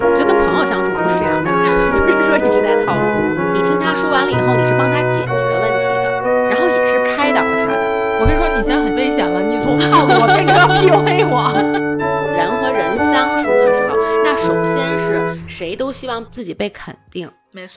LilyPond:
<<
  \new Staff \with { instrumentName = "trumpet" } { \time 4/4 \tempo 4 = 125 ais'2~ ais'8 b'8 cis''8 b'8 | ais'4 b'2. | ais'4 b'2 fis''4~ | fis''4 dis''2 e''4 |
g''2 fis''2~ | fis''1~ | fis''4 a''4. g''8 fis''4 | e''8 d''8 cis''4 b'2 | }
  \new Staff \with { instrumentName = "horn" } { \time 4/4 f'4 fis'2 gis'4 | dis'2 f'8 fis'8 gis'4 | fis'2. cis''4~ | cis''4 b'2 a'4~ |
a'1~ | a'1~ | a'1 | b'4 a'2 gis'4 | }
  \new Staff \with { instrumentName = "trombone" } { \time 4/4 cis'2 dis'4 cis'4~ | cis'4 b8 ais8 gis4 cis'4~ | cis'4 dis'2 fis'4~ | fis'2. e'4~ |
e'2 d'2~ | d'1~ | d'4 e'8 d'8 e'4 d'4 | b4 e'2. | }
  \new Staff \with { instrumentName = "tuba" } { \time 4/4 ais8 gis8 fis4 f8 dis8 f4 | g4 gis4 cis8 dis8 f4 | fis4 b,2 ais4~ | ais4 b2 c'4 |
cis'2 d'2 | d1 | d'4 cis'2 d'4 | gis4 a4 e2 | }
>>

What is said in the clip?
我觉得跟朋友相处不是这样的，啊不是说一直在套路。你听他说完了以后，你是帮他解决问题的，然后也是开导他的。我跟你说，你现在很危险了，你从套路我变成 PUA 我。人和人相处的时候，那首先是谁都希望自己被肯定，没错。